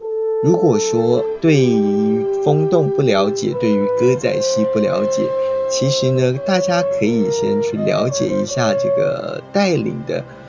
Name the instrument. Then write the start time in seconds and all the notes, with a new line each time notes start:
horn
0.00 A4
1.44 G4
3.50 B4
4.21 C5
6.34 C#5
7.04 A#4
7.76 D#5
8.09 C#5
8.28 C5
8.48 C#5